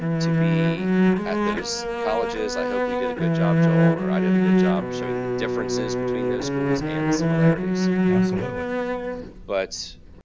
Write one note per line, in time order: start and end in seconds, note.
0.00 0.77 E3
0.77 1.17 F#3
1.17 1.57 G#3
1.59 2.36 A#3
2.36 3.16 B3
3.19 3.97 E3
3.97 4.77 F#3
4.79 6.39 B2
6.41 6.80 C#3
6.80 7.19 D#3
7.19 7.56 E3
7.56 8.36 F#3
8.41 9.21 B3